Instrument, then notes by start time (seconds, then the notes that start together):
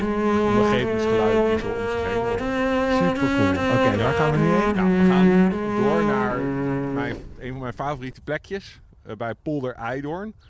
cello
0.00 G#3
0.80 A3
1.60 A#3
2.39 C4
3.16 C#4
3.55 C4
3.94 A#3
4.35 G#3
4.75 F#3
5.51 G#3
6.31 C#3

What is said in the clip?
omgevingsgeluiden die ze om zich heen horen. Super cool. Oké, Ja. waar gaan we nu heen? Nou, we gaan door naar mijn, een van mijn favoriete plekjes eh, bij Polder Eidoorn.